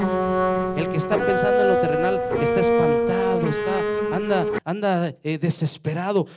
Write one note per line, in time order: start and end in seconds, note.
0.00 1.13 F#3
1.18 2.31 B3
2.35 3.44 A#3
3.44 4.57 G#3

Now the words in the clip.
El que está pensando en lo terrenal está espantado, está, anda, anda eh, desesperado.